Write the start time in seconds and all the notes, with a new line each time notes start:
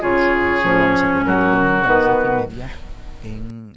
0.00 C#3 F4 G#4 C#5
0.63 F3 C#4
1.24 F#3 F#4 A#4
1.84 D#3 B3 B4